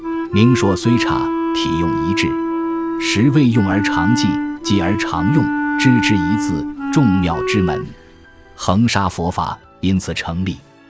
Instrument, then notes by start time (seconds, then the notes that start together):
clarinet
0.00 E4
0.29 F4
0.80 E4
3.50 D4
4.60 E4
5.13 D4
6.75 C#4
7.29 F#4